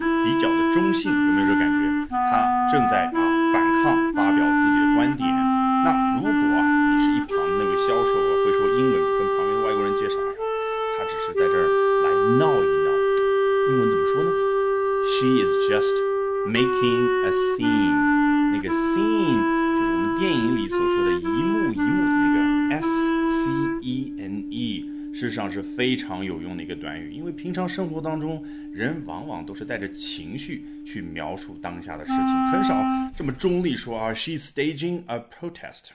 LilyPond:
\new Staff \with { instrumentName = "clarinet" } { \time 4/4 \tempo 4 = 58 e'4 d'4 b4 e'4 | d'4 c'4 d'4 g'4~ | g'2 a'4 g'4~ | g'1 |
fis'4 d'4 e'2 | f'8 e'8 d'4 e'4 d'4~ | d'1~ | d'2. c'4 | }